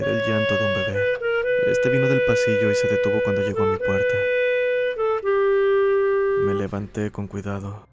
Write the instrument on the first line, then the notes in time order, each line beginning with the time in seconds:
clarinet
0.00 C#5
0.93 B4
1.20 A#4
1.43 B4
3.53 A4
3.79 B4
4.96 A4
5.22 G4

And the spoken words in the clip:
era el llanto de un bebé. Este vino del pasillo y se detuvo cuando llegó a mi puerta. Me levanté con cuidado,